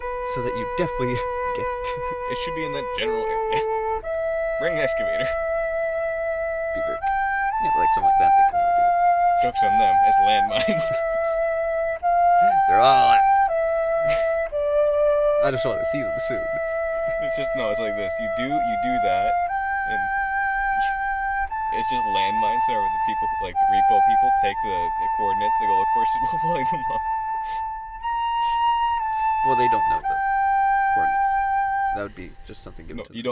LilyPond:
\new Staff \with { instrumentName = "flute" } { \time 4/4 \tempo 4 = 60 b'2. a'4 | e''2. g''8 a''8 | g''8 f''4 g''4 e''4. | f''8 g''4 e''4 d''4 e''8~ |
e''2~ e''8 f''4 g''8~ | g''4. a''2 g''8~ | g''8 a''2.~ a''8 | ais''4 a''4 g''2 | }